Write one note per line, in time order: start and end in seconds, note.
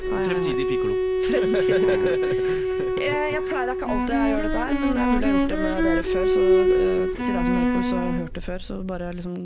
0.00 3.85 F#4
3.85 4.10 B3
4.10 4.37 C#4
4.37 4.65 D#4
4.69 4.95 C#4
4.95 5.22 B3
5.22 5.49 C#4
5.50 5.76 D#4
5.76 6.03 E4
6.04 7.14 F#4
7.17 8.27 B3